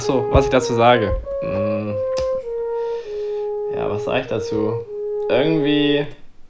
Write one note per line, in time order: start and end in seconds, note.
0.00 0.59 G#4
0.59 0.89 A#4
0.91 1.21 C5
1.23 1.83 C#5
1.84 2.42 C5
2.42 3.02 A#4
3.02 4.24 G#4
4.25 4.85 A#4
4.85 6.04 G#4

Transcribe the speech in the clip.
so, was ich dazu sage. Hm, ja, was sage ich dazu? Irgendwie,